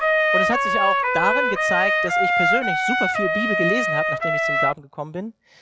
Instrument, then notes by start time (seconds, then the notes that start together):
trumpet
0.00 D#5
0.53 C#5
1.03 B4
1.55 D#5
2.08 F5
2.61 F#5
3.14 D#5
4.20 E5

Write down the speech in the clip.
Und es hat sich auch darin gezeigt, dass ich persönlich super viel Bibel gelesen habe, nachdem ich zum Glauben gekommen bin,